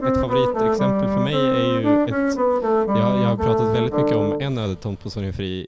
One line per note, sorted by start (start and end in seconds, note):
0.00 0.26 C4
0.27 0.53 B3
0.53 0.77 A3
0.77 1.28 G3
1.31 1.82 C4
1.82 2.08 D4
2.09 2.35 C#4
2.35 2.61 B3
2.61 2.86 A3
2.86 3.36 G3
3.36 3.88 A3
3.90 4.41 D3